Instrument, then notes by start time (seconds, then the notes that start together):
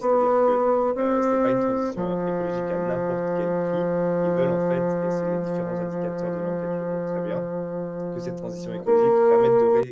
bassoon
0.00 B3
0.94 C4
1.96 F3
8.85 A#3